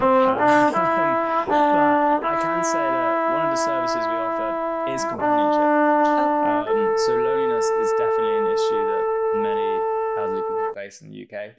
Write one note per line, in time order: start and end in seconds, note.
0.00 0.36 C4
0.39 0.73 D4
0.73 1.47 E4
1.49 2.22 D4
2.22 5.18 E4
5.20 6.66 D4
6.66 10.73 A4